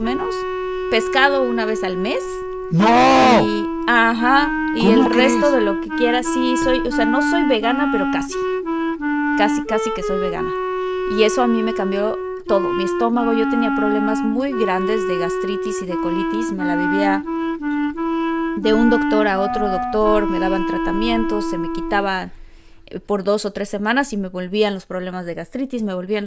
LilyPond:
\new Staff \with { instrumentName = "clarinet" } { \time 4/4 \tempo 4 = 87 fis'1 | e'2 dis'4 e'4~ | e'8 dis'8 e'4 d'4 cis'4 | fis'8 e'8 d'4 a'8 gis'8 fis'4~ |
fis'2 f'4 cis'4~ | cis'4 fis'2 e'4 | d'4 e'8 d'8 e'4 d'4 | b4 e'2. | }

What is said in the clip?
menos. Pescado una vez al mes. ¡No! Y, ajá, y el resto de lo que quiera, sí, soy, o sea, no soy vegana, pero casi. Casi, casi que soy vegana. Y eso a mí me cambió todo. Mi estómago, yo tenía problemas muy grandes de gastritis y de colitis. Me la vivía de un doctor a otro doctor, me daban tratamientos, se me quitaban eh, por dos o tres semanas y me volvían los problemas de gastritis, me volvían